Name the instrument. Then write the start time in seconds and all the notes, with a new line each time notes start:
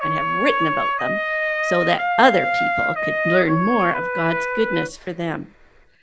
trumpet
0.00 C#5
0.98 D#5
1.98 F5
2.95 D#5
3.46 C#5
3.93 B4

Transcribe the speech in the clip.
and have written about them so that other people could learn more of God's goodness for them.